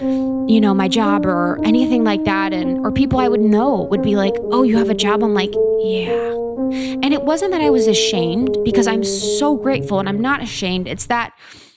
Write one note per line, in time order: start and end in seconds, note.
0.00 1.02 C4
1.02 1.55 D4
1.57 2.61 D#4
2.61 3.14 C4
3.15 3.65 G#3
3.65 3.91 C#4
3.94 4.21 C4
4.22 4.42 A#3
4.42 4.68 G#3
4.73 4.98 G3
4.98 5.50 G#3
5.52 6.05 A3
6.06 6.56 A#3
6.56 7.08 C4
7.08 7.61 C#4
7.61 8.13 A3
8.13 8.40 A#3
8.40 8.67 G#3
8.70 9.20 G3
9.20 9.73 G#3
9.73 10.26 C#3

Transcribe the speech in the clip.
you know, my job or anything like that. And, or people I would know would be like, oh, you have a job. I'm like, yeah. And it wasn't that I was ashamed because I'm so grateful and I'm not ashamed. It's that